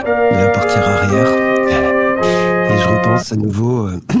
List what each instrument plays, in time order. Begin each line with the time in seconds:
0.00 tuba A#3, trombone A#4, horn D5, trumpet F5
0.60 trombone G#4
1.07 tuba C4, trombone G4, horn C5, trumpet D#5
1.66 trumpet D5
2.16 tuba F3, trombone G#4, trumpet D#5
2.68 trombone F4